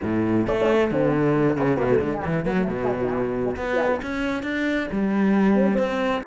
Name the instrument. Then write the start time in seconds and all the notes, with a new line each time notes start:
cello
0.02 A2
0.47 A3
0.91 D3
1.57 C#3
1.76 B2
1.99 D3
2.25 E3
2.45 F#3
2.67 B2
3.56 B3
4.02 C#4
4.43 D4
4.91 G3
5.78 C4